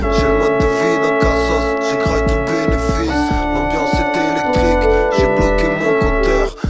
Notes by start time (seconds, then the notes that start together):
0.00 A3 C#4 A4 E5
3.08 D4 F#5
3.76 C#4
4.44 B3 B4
4.81 A3
5.11 G3 E5
5.81 A3 C#4 A4
6.17 G4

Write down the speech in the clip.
J'ai le mode de vie d'un cassos, j'ai graille tout le bénéfice. L'ambiance est électrique, j'ai bloqué mon compteur.